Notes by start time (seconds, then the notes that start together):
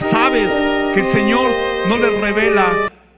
0.00 D#4 G4 A#4 D#5
0.49 D4
0.96 C4 C5
1.42 A#3
1.93 G#3 G#4
2.39 G3 D5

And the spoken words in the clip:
Sabes que el Señor no le revela